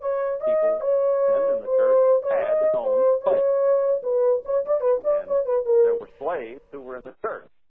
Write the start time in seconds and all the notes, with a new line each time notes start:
0.00 C#5
0.40 D#5
0.80 C#5
1.63 C5
2.22 C#5
2.41 D#5
2.82 C5
3.21 C#5
4.02 B4
4.45 C#5
4.65 D5
4.80 B4
5.03 D5
5.27 C#5
5.45 B4
5.65 A#4